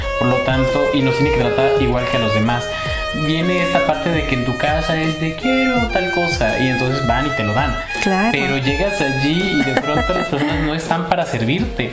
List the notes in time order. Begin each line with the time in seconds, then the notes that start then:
0.01 C#5
0.51 C5
0.98 A#4
1.43 G#4
1.98 C#5
2.45 D#5
3.42 C#5
3.93 D#5
5.42 F5
5.89 G5
6.40 G#5
6.89 E5
7.87 G#5
8.36 F#5
8.62 A5
8.85 G#5
9.32 F#5
9.82 E5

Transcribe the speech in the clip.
por lo tanto, y nos tiene que tratar igual que a los demás. Viene esta parte de que en tu casa es de quiero tal cosa, y entonces van y te lo dan. Claro. Pero llegas allí y de pronto personas no están para servirte.